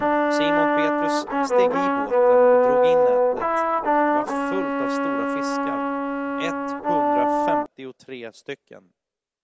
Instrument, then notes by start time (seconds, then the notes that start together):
trombone
0.00 D4
1.31 C#4
1.49 B3
1.71 C#4
2.09 B3
3.40 E4
3.84 D4
4.28 C#4
6.83 D4